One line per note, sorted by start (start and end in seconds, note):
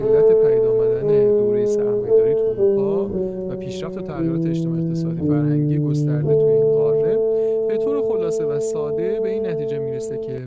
0.00 1.00 A3
1.00 2.03 G#3
2.05 2.56 A3
2.56 3.08 G3
3.11 4.14 F#3
4.14 5.18 E3
5.18 6.22 D3
6.24 10.38 A3